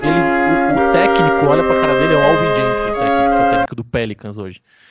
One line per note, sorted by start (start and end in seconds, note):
0.00 1.45 C#4
0.00 0.73 F4
0.00 0.73 G#4
0.00 1.48 F5
0.73 2.17 G4
0.73 1.49 A#4
1.45 2.18 C4
1.45 2.92 C5
1.45 2.95 D#5
2.17 2.95 G#3
2.17 3.63 G#4
2.92 3.66 C#4
2.92 3.29 C#5
2.92 3.66 F5
3.30 3.66 C5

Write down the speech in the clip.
Ele, o, o técnico olha pra cara dele, é o Alvin Gentry, o técnico, que é o técnico do Pelicans hoje.